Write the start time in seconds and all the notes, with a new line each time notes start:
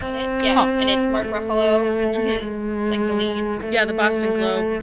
0.01 C4
1.23 A3
2.40 G#3
3.61 A3